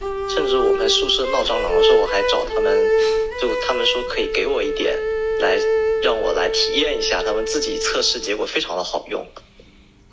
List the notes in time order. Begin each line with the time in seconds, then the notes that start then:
0.01 G4
1.23 C5
1.48 B4
1.69 A4
2.05 B4
2.49 A4
3.30 B4
4.13 A4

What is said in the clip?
甚至我们宿舍闹蟑螂的时候，我还找他们，就他们说可以给我一点来让我来体验一下，他们自己测试结果非常的好用。